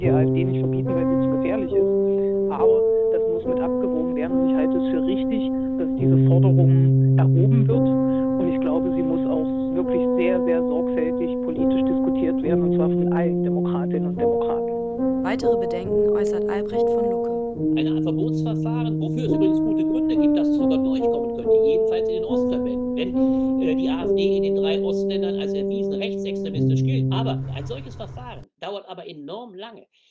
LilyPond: \new Staff \with { instrumentName = "tuba" } { \time 4/4 \tempo 4 = 70 c4 c'4 g4 a4 | b4 c'2 c4~ | c4 c'2~ c'8 b8~ | b4. c'4 f4.~ |
f8 ais4 c'8 ais8 gis4 ais8~ | ais8 dis2 dis'4 d'8 | c'8 ais8 a4 b4 c'4 | g2. c4 | }